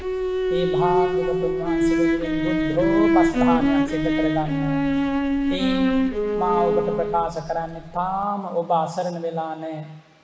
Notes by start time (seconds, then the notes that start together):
0.00 F#4
1.65 E4
2.22 D#4
2.80 E4
3.34 B3
3.59 C#4
3.87 D#4
4.47 C#4
5.58 C4
6.12 G#3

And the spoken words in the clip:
ඒ භාග්‍යවතුන් වහන්සේ වෙනුවෙන් බුද්ධෝපස්ථානයක් සිද්ධ කරගන්න. එයින් මා ඔබට ප්‍රකාශ කරන්නේ තාම ඔබ අසරණ වෙලා නැහැ.